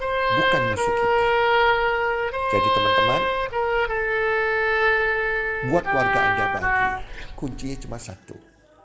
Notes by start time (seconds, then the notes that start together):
0.00 C5
0.76 A#4
2.32 C5
3.51 A#4
3.88 A4
5.84 G4
6.61 F#4